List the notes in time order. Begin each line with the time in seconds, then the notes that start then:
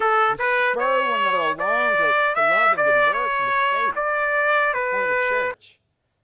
0.00 A4
0.38 B4
0.78 C#5
1.58 D5
2.35 E5
2.76 D5
3.13 C#5
3.95 D5
4.73 B4